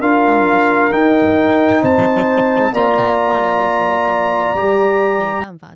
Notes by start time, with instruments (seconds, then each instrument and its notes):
0.00 tuba D4, trombone F4, horn A#4, trumpet F5
0.91 trombone D#4, tuba D#4, trumpet G5
1.81 tuba C4, horn C5, trumpet A5
2.71 tuba A#3, trombone F4, horn D5, trumpet A#5
4.54 tuba G3, trombone G4